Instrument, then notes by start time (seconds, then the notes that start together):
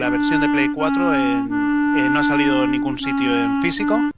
clarinet
0.00 D4
0.75 C#4
1.47 D4
2.99 C#4
3.75 D4